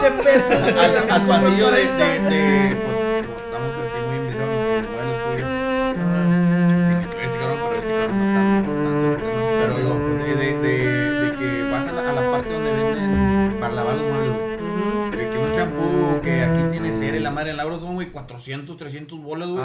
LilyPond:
\new Staff \with { instrumentName = "cello" } { \time 4/4 \tempo 4 = 111 c'8 b8 a4 g4 c'4 | g4 a4 ais2 | a4 ais4 c'4 f4~ | f4 ais4. a8 g4 |
d4 a4 d2 | d'4 cis'4 b4 a4 | g4 a2 gis4 | a4 d4 e4 a,4 | }